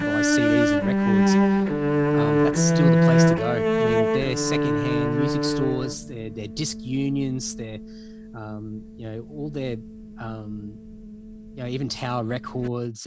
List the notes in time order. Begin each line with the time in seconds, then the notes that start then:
0.00 D4
0.81 G3
1.69 D3
2.55 E3
3.37 A3
4.23 D3
5.91 A3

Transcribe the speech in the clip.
buys CDs and records, um, that's still the place to go. I mean, they're secondhand music stores, they're, they're Disk Unions, they're um, you know all their um, you know, even Tower Records